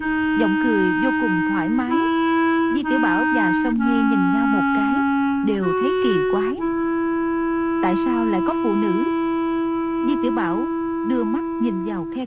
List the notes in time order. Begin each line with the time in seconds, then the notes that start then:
0.00 D#4
1.86 E4
2.80 D#4
3.75 C#4
5.59 F#4
6.57 E4